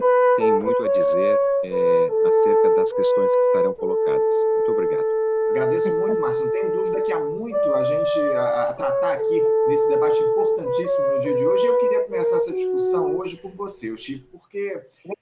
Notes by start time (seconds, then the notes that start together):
0.00 B4
0.40 A4
0.63 B4
0.82 C#5
1.70 B4
2.09 A4
2.91 B4
3.78 A4
7.50 D5
8.76 C#5
9.16 A4
10.62 B4
10.83 C#5
11.24 B4
12.10 A#4
12.49 F#4